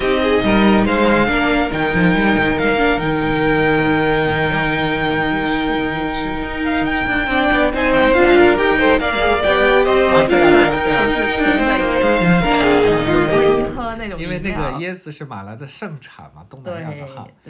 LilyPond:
<<
  \new Staff \with { instrumentName = "violin" } { \time 4/4 \tempo 4 = 140 dis''2 f''2 | g''2 f''4 g''4~ | g''1~ | g''2.~ g''8 f''8 |
g''2 gis''8 g''8 f''4 | g''4 f''4 g''4 dis''4 | f''4 g''2. | f''2 dis''2 | }
  \new Staff \with { instrumentName = "violin" } { \time 4/4 g'8 gis'8 ais'4 c''4 ais'4~ | ais'1~ | ais'1~ | ais'1~ |
ais'4 d''4 c''4. ais'8~ | ais'8 c''8 d''2 c''4 | ais'2. c''4~ | c''4 ais'8 gis'4 f'8 g'4 | }
  \new Staff \with { instrumentName = "viola" } { \time 4/4 dis'2. d'4 | dis'2~ dis'8 d'8 dis'4~ | dis'1~ | dis'1~ |
dis'4 d'4 dis'4 f'4 | g'8 a'8 ais'8 gis'8 g'2 | f'4 dis'2.~ | dis'4 d'4 dis'4 ais4 | }
  \new Staff \with { instrumentName = "cello" } { \time 4/4 c'4 g4 gis4 ais4 | dis8 f8 g8 dis8 ais4 dis4~ | dis1~ | dis2. dis'4~ |
dis'8 d'8 c'8 b8 c'4 d'4 | dis'4 ais4 b4 c'4 | d'4 dis'4. d'8 c'8 ais8 | gis8 f8 ais4 dis2 | }
>>